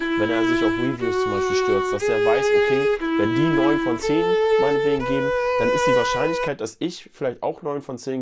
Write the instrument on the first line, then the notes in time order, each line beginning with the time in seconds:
violin
0.00 E4
1.00 F#4
2.00 G#4
3.00 E4
4.01 A4
4.99 B4